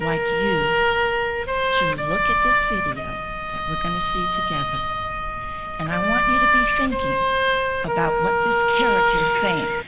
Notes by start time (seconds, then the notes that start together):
0.00 A#4
1.47 C5
1.97 D5
2.95 D#5
5.90 D5
6.91 C5
7.87 A#4